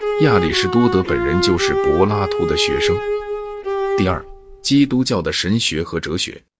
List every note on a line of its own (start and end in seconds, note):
0.00 0.52 G#4
0.52 1.03 F#4
1.06 1.57 F4
1.57 2.08 G4
2.08 3.63 G#4
3.63 4.15 G4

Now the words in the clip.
亚里士多德本人就是柏拉图的学生；第二，基督教的神学和哲学，